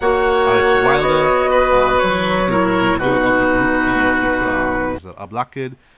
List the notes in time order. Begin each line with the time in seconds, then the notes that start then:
0.00 A#3 F#4 C#5 F#5
1.00 B3 D#5
1.50 B4
1.99 F#3 C#5
2.50 E4 A#4
2.97 B2 D#4 F#4 B4